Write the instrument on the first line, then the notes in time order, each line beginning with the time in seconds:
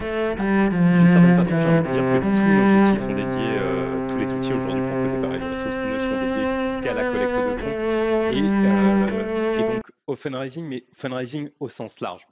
cello
0.00 A3
0.37 G3
0.71 F3
1.49 E3
1.85 C3
2.21 G3
2.98 C3
5.39 C4
6.83 B3
7.61 A3
8.33 G3
9.10 A3